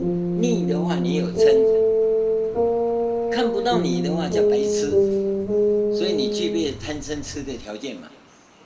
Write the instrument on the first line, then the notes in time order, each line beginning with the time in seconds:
tuba
0.00 F3
1.36 A3
2.55 A#3
3.70 F3
4.30 G#3
4.90 G3
5.47 G#3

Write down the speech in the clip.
逆的话你有嗔。看不到你的话叫白痴，所以你具备贪嗔痴的条件嘛。